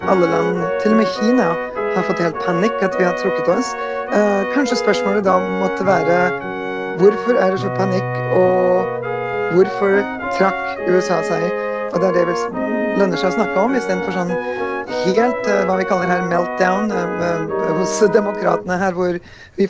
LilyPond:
<<
  \new Staff \with { instrumentName = "trumpet" } { \time 4/4 \tempo 4 = 103 fis''4 cis''4 dis''4 e''4 | cis''4 dis''4 cis''4 dis''4 | f''4 fis''4 f''4 fis''4 | cis''4 dis''2~ dis''8 f''8~ |
f''8 fis''4 f''4 dis''4.~ | dis''8 cis''4 dis''4 f''4 fis''8~ | fis''8 gis''4 fis''8 e''4 fis''4 | dis''4 b'4 cis''4 b'4 | }
  \new Staff \with { instrumentName = "horn" } { \time 4/4 ais'8 b'8 cis''4 b'2 | cis''4. b'8 ais'8 cis''8 b'4~ | b'4 ais'4 gis'4 ais'4~ | ais'4 b'2.~ |
b'8 cis''8 dis''8 cis''2 c''8~ | c''8 ais'4 gis'2 ais'8~ | ais'8 fis'4 b'4. cis''8 ais'8 | b'4 dis'4 ais'4 gis'4 | }
  \new Staff \with { instrumentName = "trombone" } { \time 4/4 cis'4 fis'2 gis'4 | fis'1 | gis'4 cis'2. | fis'2.~ fis'8 gis'8~ |
gis'8 fis'8 dis'8 f'8 fis'8 gis'4.~ | gis'8 f'4 dis'4 cis'4.~ | cis'8 b8 cis'8 dis'8 e'8 gis'8 fis'4~ | fis'4 gis'4 dis'2 | }
  \new Staff \with { instrumentName = "tuba" } { \time 4/4 fis8 gis8 ais8 fis8 b4 gis4 | ais4 b4 ais4 b4 | ais8 b8 cis'4 cis4 fis4~ | fis4 b,4. b8 ais4 |
gis8 ais8 c'8 cis'4 gis4.~ | gis8 ais4 c'4 cis'4 fis8 | ais8 b8 ais8 b8 cis'8 b8 ais8 fis8 | b4 ais8 gis8 g4 gis4 | }
>>